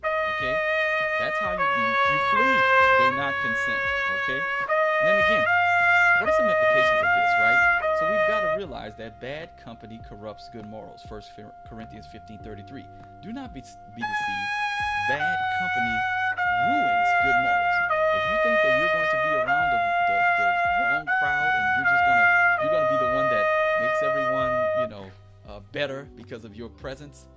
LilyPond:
\new Staff \with { instrumentName = "trumpet" } { \time 4/4 \tempo 4 = 77 dis''2 cis''4 c''4 | cis''2 dis''4 f''4 | dis''4 f''4 dis''4 f''4~ | f''1~ |
f''2 gis''4. fis''8~ | fis''4 f''2 dis''4~ | dis''4 f''2 fis''4 | f''4 dis''2. | }